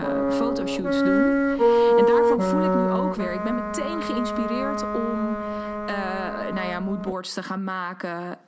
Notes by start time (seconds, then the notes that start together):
0.00 C#3
0.83 C#4
1.58 A#3
2.36 F#3
3.17 G#3